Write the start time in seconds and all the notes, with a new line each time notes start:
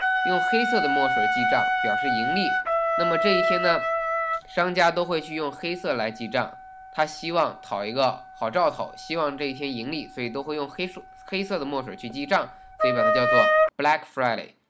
0.00 F#5
2.66 E5
4.41 F#5
12.79 D#5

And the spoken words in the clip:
用黑色的墨水记账表示盈利。那么这一天呢，商家都会去用黑色来记账。他希望讨一个好兆头，希望这一天盈利，所以都会用黑色黑色的墨水去记账，所以把它叫做 Black Friday。